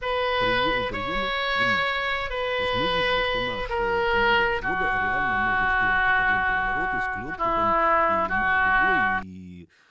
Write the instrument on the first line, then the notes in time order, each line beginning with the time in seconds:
oboe
0.01 B4
0.92 C#5
2.30 B4
3.69 A#4
4.62 F#4
7.38 E4
8.28 F#4